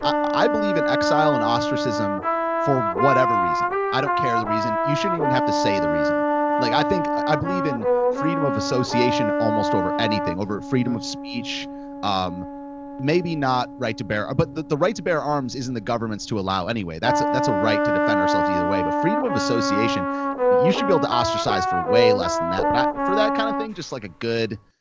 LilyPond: \new Staff \with { instrumentName = "trombone" } { \time 4/4 \tempo 4 = 81 d'2. e'4 | f'4 g'8 f'8 e'4 d'4~ | d'2 cis'8 b8 cis'4 | d'2 cis'2~ |
cis'1~ | cis'2. d'4~ | d'2 cis'4. b8 | cis'8 e'8 fis'8 b8 e'8 d'8 cis'4 | }